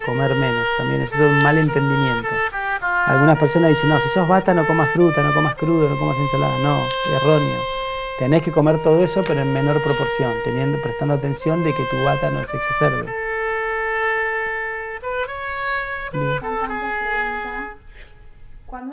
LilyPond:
\new Staff \with { instrumentName = "oboe" } { \time 4/4 \tempo 4 = 108 ais'2 a'4 ais'4 | a'8 g'8 f'4 ais'2 | a'4 d''4 c''2~ | c''2.~ c''8 ais'8~ |
ais'1~ | ais'8 c''2 d''4 a'8~ | a'2. b'8 cis''8~ | cis''4 b'8 a'8 gis'2 | }